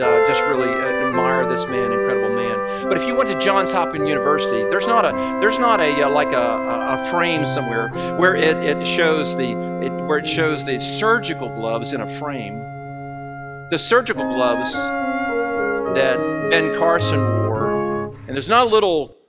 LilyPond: <<
  \new Staff \with { instrumentName = "trumpet" } { \time 4/4 \tempo 4 = 106 f''4 e''8 d''8 c''8 d''4.~ | d''4 e''2 d''4~ | d''4 c''2. | g''2 f''2~ |
f''1~ | f''1~ | f''4 gis''4 f''2 | dis''2. cis''4 | }
  \new Staff \with { instrumentName = "horn" } { \time 4/4 c''4. b'8 c''8 d''8 b'4~ | b'4 c''2 b'4~ | b'4 c''2.~ | c''4. ais'8 gis'2~ |
gis'1~ | gis'1~ | gis'2. ais'4~ | ais'4 gis'4. fis'8 f'4 | }
  \new Staff \with { instrumentName = "trombone" } { \time 4/4 a'4 g'4 a'4 g'4~ | g'1~ | g'8 f'8 e'2.~ | e'2 c'2~ |
c'2 cis'2~ | cis'1~ | cis'4 dis'4 cis'2~ | cis'2 c'4 gis4 | }
  \new Staff \with { instrumentName = "tuba" } { \time 4/4 a8 b8 c'4 f4 g4~ | g4 c'2 g4~ | g4 c'2.~ | c'4 c4 f2~ |
f2 dis16 cis4.~ cis16~ | cis1~ | cis4 c'4 cis'8 c'8 ais8 gis8 | fis8 dis8 gis4 gis,4 cis4 | }
>>